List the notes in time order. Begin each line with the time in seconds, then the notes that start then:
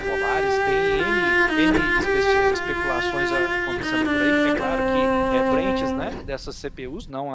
0.00 G4
0.99 F4
1.49 D#4
1.77 F4
2.03 G4
2.53 F4
3.82 D#4
4.05 D4
4.58 C4